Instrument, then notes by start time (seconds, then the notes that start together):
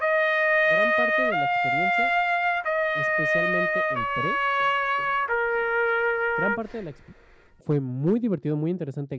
trumpet
0.00 D#5
1.31 F5
2.64 D#5
3.95 C#5
5.28 A#4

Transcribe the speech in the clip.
gran parte de la experiencia, especialmente el pre, gran parte de la fue muy divertido, muy interesante.